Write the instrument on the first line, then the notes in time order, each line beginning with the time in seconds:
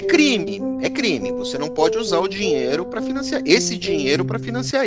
tuba
0.00 G3
0.59 C4
1.20 B3
1.77 A3
2.06 G3
2.41 A3
2.69 B3
2.97 C4
3.52 F3
3.84 G3
4.13 C3